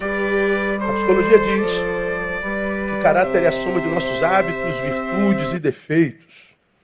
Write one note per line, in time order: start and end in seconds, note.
0.00 1.59 G3
0.00 0.77 G4
0.00 0.78 B4
0.00 0.80 D5
0.78 2.41 A4
0.78 2.38 C5
0.78 1.57 C5
1.57 2.41 F3
1.57 3.17 D5
2.41 3.21 G3
2.41 5.57 G4
2.41 3.21 B4
3.21 4.79 C3
3.21 5.57 C5
3.21 5.57 E5
4.79 5.57 C4